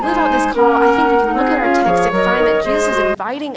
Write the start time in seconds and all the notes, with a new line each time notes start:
0.00 G#3 D#4 C5 G#5
0.53 A#3 C#4 A#4 F#5
1.23 D#4
1.32 C4 G#4
1.58 C#4 F4 F5
1.84 F3 G#4 C#5
2.11 F#3 A#4 D#5
2.37 D#3
2.64 G#3 G#4 C5
2.90 F#4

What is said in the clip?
live out this call, I think we can look at our text and find that Jesus is inviting